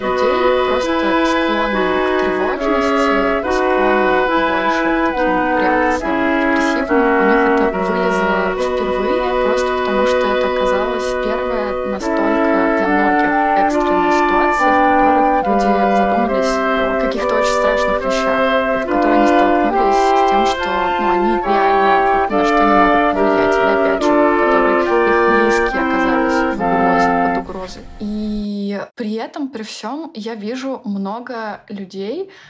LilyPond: <<
  \new Staff \with { instrumentName = "flute" } { \time 4/4 \tempo 4 = 70 dis''4 gis''2 e''4 | fis''4 gis''4 fis''4 e''4~ | e''2 dis''2~ | dis''2 e''4 fis''8 g''8 |
a''4 g''4 f''4 e''4 | d''4 e''4 f''4 g''4 | a''4 g''4 f''4 e''4 | d''4 g''2 f''4 | }
  \new Staff \with { instrumentName = "oboe" } { \time 4/4 b'2. cis''4 | b'2~ b'8 a'8 gis'4 | fis'4 ais'4 b'2~ | b'2 a'2 |
d''2 b'4 c''4 | d''4 c''4 b'4 c''4~ | c''4 cis''4 d''4 ais'4 | a'4 d''4 c''8 ais'8 a'4 | }
  \new Staff \with { instrumentName = "clarinet" } { \time 4/4 fis'4 e'4 fis'4 gis'4 | fis'4 e'4 dis'4 e'4 | cis'4 fis'2.~ | fis'2 e'4 d'4 |
f'4 d'4 g'2~ | g'2 f'4 g'4 | f'4 g'4 a'4 g'4 | f'2 e'4 c'4 | }
  \new Staff \with { instrumentName = "bassoon" } { \time 4/4 b4 e'4 dis'4 cis'4 | dis'4 e'4 b4 cis'4 | ais4 fis4 b2~ | b2 cis'4 d'4~ |
d'4 b4 g4 c'4 | b4 c'4 d'4 e'4 | f'4 e'4 d'4. cis'8 | d'8 c'8 ais4 c'4 f4 | }
>>